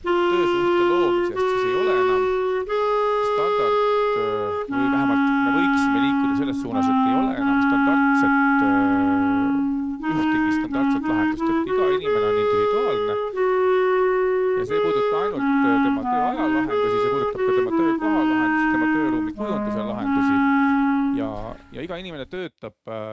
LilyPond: \new Staff \with { instrumentName = "clarinet" } { \time 4/4 \tempo 4 = 90 f'2 fis'2 | gis'2. cis'4~ | cis'2 c'4 cis'4~ | cis'2. dis'4 |
cis'8 dis'8 e'8 fis'8 gis'2 | fis'2 gis'4 cis'4 | b8 dis'8 gis'4 fis'8 e'8 dis'4~ | dis'4 gis4 cis'2 | }